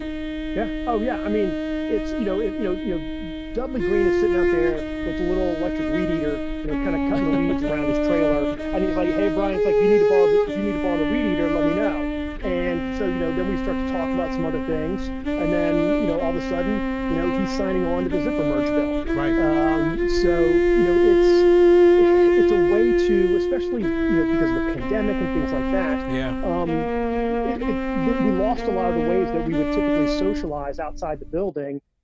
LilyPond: \new Staff \with { instrumentName = "viola" } { \time 4/4 \tempo 4 = 63 dis'1 | f'4 dis'2 cis'4 | d'4 dis'4 gis'4 d'4~ | d'4 c'2. |
d'4 c'2 d'4 | e'4 f'2.~ | f'4 e'4 c'2 | ais4 c'4 ais4 d'4 | }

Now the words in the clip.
Yeah. Oh yeah. I mean, it's you know if, you know you know Dudley Greene is sitting out there with a little electric weed eater, you know, kind of cutting the weeds around his trailer, and he's like, "Hey, Brian, it's like if you need to borrow the if you need to borrow the weed eater, let me know." And so, you know, then we start to talk about some other things. And then, you know, all of a sudden, you know, he's signing on to the zipper merge bill. Right. Um, so, you know, it's, it's a way to, especially, you know, because of the pandemic and things like that. Yeah. Um, it, it, we lost a lot of the ways that we would typically socialize outside the building